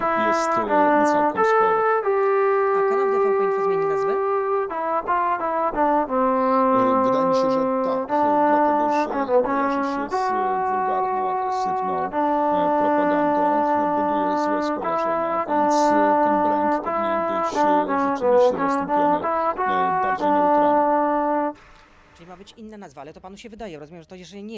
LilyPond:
\new Staff \with { instrumentName = "trombone" } { \time 4/4 \tempo 4 = 89 e'4 d'4 a'4 g'4~ | g'2. e'8 f'8 | e'8 d'8 c'2. | d'4. cis'16 b16 cis'4 fis'4~ |
fis'2 d'2~ | d'2 e'4 d'4~ | d'4 e'4 d'8 cis'8 b8 cis'8 | d'8 e'8 fis'4 d'2 | }